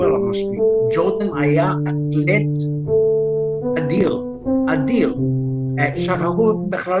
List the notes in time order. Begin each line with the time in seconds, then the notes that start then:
0.00 G3
0.56 A3
1.32 D3
2.86 A3
3.62 B3
4.44 C4
5.16 C3
5.95 F3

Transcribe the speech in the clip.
עליו מספיק, ג'ורדן היה אתלט אדיר, אדיר. אה, שכחו בכלל